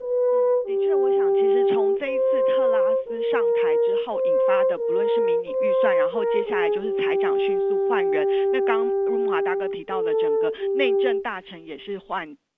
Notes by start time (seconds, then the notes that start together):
0.00 B4
0.64 G4
2.02 C5
3.06 A#4
4.11 C5
4.76 A#4
5.45 C5
6.12 A#4
6.45 G#4
6.78 G4
9.87 A4
10.58 G4